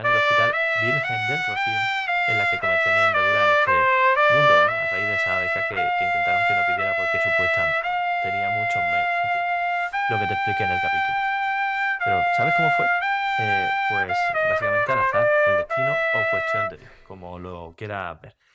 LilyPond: \new Staff \with { instrumentName = "trumpet" } { \time 4/4 \tempo 4 = 115 d''4 e''4 fis''4 g''4 | f''4 e''4 d''4 c''4 | d''4 e''2 f''4~ | f''4 e''2 f''4~ |
f''2. g''4~ | g''2. f''4~ | f''4 g''2 f''8 dis''8 | d''8 c''8 d''4 e''2 | }